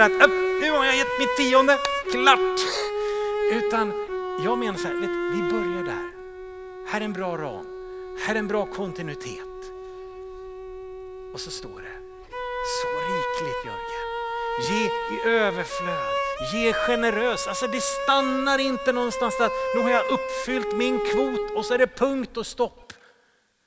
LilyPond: \new Staff \with { instrumentName = "violin" } { \time 4/4 \tempo 4 = 88 fis'4 b'4. cis''8 fis'4 | gis'2 fis'4 f'4~ | f'4 fis'2.~ | fis'1~ |
fis'2 b'2 | ais'2. cis''4 | dis''4 cis''2. | c''2 gis'2 | }